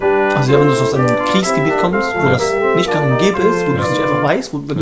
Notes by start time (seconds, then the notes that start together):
0.00 G3 D4 G4 B4
0.47 A3 C4 F4 C5
0.72 E4
0.94 B3 D4 G4 D5
1.18 F4
1.42 C4 E4 G4 E5
1.66 A#3 D4
1.90 A3 C4 A4 F5
2.13 F3 A3
2.36 G3 A#3 G4 E5
2.58 A3 C4
2.84 A#3 D4 F4 D5
3.09 D#4 G4
3.33 F3 F4 A4 C5
3.80 D#3 B4 D5
4.05 D3